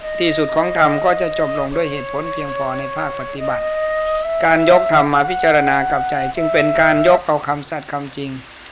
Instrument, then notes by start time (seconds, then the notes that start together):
flute
0.00 D#5
1.70 C#5
3.38 D#5
4.21 E5
5.06 F#5
6.34 E5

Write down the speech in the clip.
ที่สุดของธรรมก็จะจบลงด้วยเหตุผลเพียงพอในภาคปฏิบัติการยกธรรมมาพิจารณากับใจ จึงเป็นการยกเอาคำสัตย์คำจริง